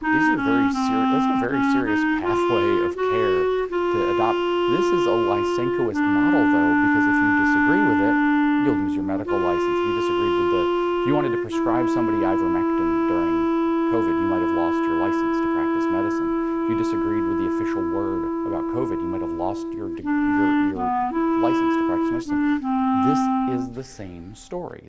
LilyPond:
\new Staff \with { instrumentName = "clarinet" } { \time 4/4 \tempo 4 = 81 dis'8 cis'8 c'4 cis'8 dis'8 f'4 | fis'4 f'2. | d'1~ | d'8 f'2. e'8~ |
e'1~ | e'1~ | e'2. d'4 | b8 e'4. d'8 c'4. | }